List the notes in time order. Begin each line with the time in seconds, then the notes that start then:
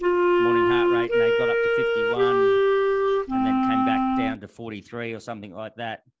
0.00 F4
1.08 A#4
2.16 G4
3.27 C4